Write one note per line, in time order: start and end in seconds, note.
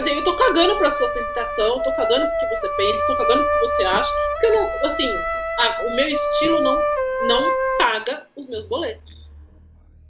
0.00 1.72 D5
1.75 2.60 E5
2.60 4.34 D5
4.34 6.08 E5
6.10 6.96 D5
6.96 7.83 C5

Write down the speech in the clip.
Assim, eu tô cagando pra sua aceitação, tô cagando pro que você pensa, tô cagando pro que você acha. Porque eu não, assim, a- o meu estilo não, não paga os meus boletos.